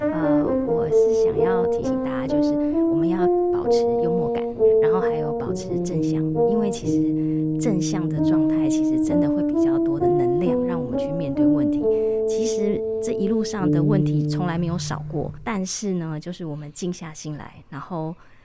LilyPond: \new Staff \with { instrumentName = "tuba" } { \time 4/4 \tempo 4 = 132 dis'8 d'8 c'8 ais8 a4 ais4 | c'4 d'4 e'4 f'4 | ais2 a4 ais4 | fis8 f8 dis4 ais4 dis4~ |
dis2 dis'2 | d'4 e'4 f'4 b4 | cis'4 d'4 a2~ | a2 d2 | }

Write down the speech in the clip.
呃，我是想要提醒大家，就是我们要保持幽默感，然后还有保持正向，因为其实正向的状态，其实真的会比较多的能量，让我们去面对问题。其实这一路上的问题从来没有少过，但是呢，就是我们静下心来，然后